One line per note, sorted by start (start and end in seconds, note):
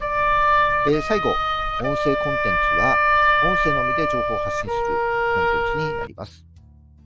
0.00 0.91 D5
0.91 1.83 D#5
1.83 4.64 D5
4.67 6.07 A#4